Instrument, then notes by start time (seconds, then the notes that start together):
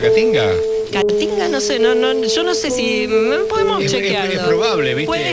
tuba
0.00 A3
0.91 G#3
1.75 A3
2.67 B3
3.09 A3
3.54 G3
4.41 A3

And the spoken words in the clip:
Catinga? Caatinga, no sé, no, no, yo no sé si mm, podemos Es, es- chequearlo. es probable, ¿viste? Pues